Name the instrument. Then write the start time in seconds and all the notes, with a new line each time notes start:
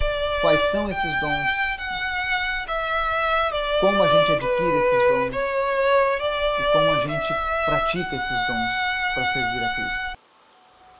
violin
0.00 D5
0.90 G5
1.78 F#5
2.67 E5
3.51 D5
4.40 B4
5.32 C#5
6.19 D5
7.07 E5
7.95 F#5